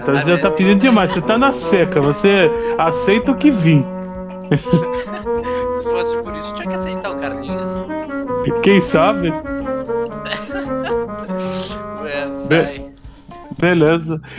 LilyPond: \new Staff \with { instrumentName = "bassoon" } { \time 4/4 \tempo 4 = 149 b,8 cis8 dis8 e8 fis4 b,4 | e8 fis8 gis4 ais4 b4 | fis2.~ fis8 b8~ | b8 gis8 ais8 b4 ais4 gis8~ |
gis8 fis4 cis4 fis4 dis'8 | cis'8 b8 ais8 b8 cis'4 dis'8 cis'8 | c'8 ais8 gis4 cis'8 c'8 ais8 gis8 | fis4 gis4 cis2 | }